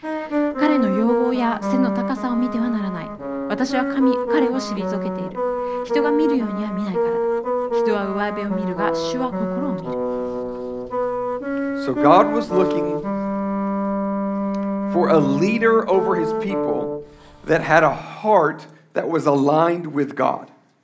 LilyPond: \new Staff \with { instrumentName = "bassoon" } { \time 4/4 \tempo 4 = 113 dis'8 d'8 c'4 ais8 gis8 g4 | gis2 cis4 cis'8 b8 | ais8 gis8 fis4 b4 ais4 | gis4 ais4 b8 ais8 gis4 |
fis8 e4 fis4 b,4.~ | b,8 b4 cis'4 d'4 d8~ | d8 g2.~ g8~ | g2 a4 d4 | }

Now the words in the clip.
彼の要望や背の高さを見てはならない私は神彼を退けている人が見るようには見ないからだ人は上辺を見るが主は心を見る So God was looking for a leader over his people that had a heart that was aligned with God.